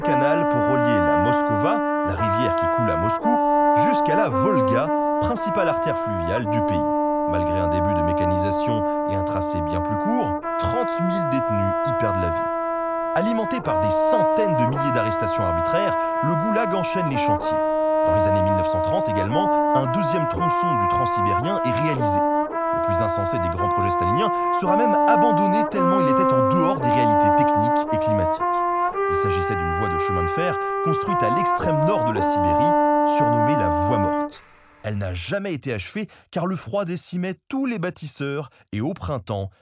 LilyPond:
\new Staff \with { instrumentName = "trombone" } { \time 4/4 \tempo 4 = 56 d'2 e'4 d'4 | c'8 d'8 e'4 d'2~ | d'4.~ d'16 e'2~ e'16~ | e'8. dis'4 e'2~ e'16 |
d'16 dis'4.~ dis'16 d'8 e'8 f'4 | e'8 d'8 e'4 f'4 d'4 | c'4 d'4 dis'8 f'8 g'4~ | g'4 f'8 dis'8 d'2 | }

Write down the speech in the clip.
canal pour relier la Moskova, la rivière qui coule à Moscou, jusqu'à la Volga, principale artère fluviale du pays. Malgré un début de mécanisation et un tracé bien plus court, 30 000 détenus y perdent la vie. Alimenté par des centaines de milliers d'arrestations arbitraires, le goulag enchaîne les chantiers. Dans les années 1930 également, un deuxième tronçon du transsibérien est réalisé. Le plus insensé des grands projets staliniens sera même abandonné tellement il était en dehors des réalités techniques et climatiques. Il s'agissait d'une voie de chemin de fer construite à l'extrême nord de la Sibérie, surnommée la Voie morte. Elle n'a jamais été achevée car le froid décimait tous les bâtisseurs et au printemps,